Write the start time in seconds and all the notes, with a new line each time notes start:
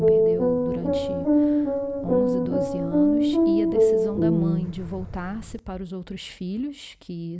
0.00 A3
0.39 B3
0.84 C#4
1.24 D4
1.64 C#4
2.08 B3
2.51 C#4
2.91 D4
3.33 E4
3.73 A3
4.17 E3